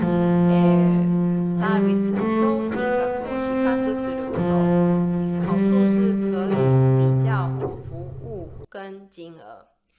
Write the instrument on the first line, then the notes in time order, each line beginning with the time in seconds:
double bass
0.00 F3
1.63 G3
2.19 A3
2.74 B3
3.25 C4
4.36 F3
5.46 G3
6.53 C3